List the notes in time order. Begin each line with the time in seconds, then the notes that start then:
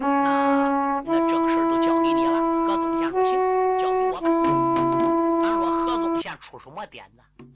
0.00 C#4
1.03 E4
3.09 F#4
4.17 E4